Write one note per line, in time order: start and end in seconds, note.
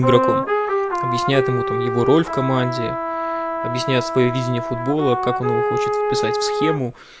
0.02 0.46 C4
0.46 0.68 G#4
0.68 0.90 G4
0.90 1.32 F4
1.32 2.22 G4
2.26 4.97 E4
4.97 5.42 F#4
5.42 6.78 G#4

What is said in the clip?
игроком. Объясняет ему там его роль в команде, объясняет свое видение футбола, как он его хочет вписать в схему.